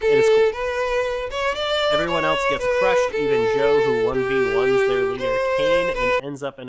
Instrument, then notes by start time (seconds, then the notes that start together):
violin
0.01 A4
0.52 B4
1.30 C#5
1.54 D5
2.07 C#5
2.59 B4
3.12 A4
4.12 G4
5.18 C5
5.94 B4